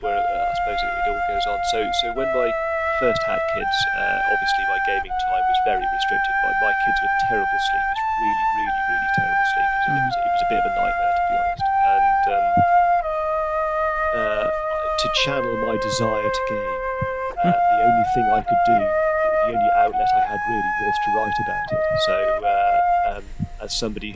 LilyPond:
\new Staff \with { instrumentName = "flute" } { \time 4/4 \tempo 4 = 83 f''2. e''4~ | e''4 g''2 fis''4 | g''2. a''4 | g''2 f''2 |
g''4 f''4 dis''2~ | dis''4 c''2. | f''4 fis''8 f''8 dis''4 f''8 fis''8 | gis''2 dis''4 f''4 | }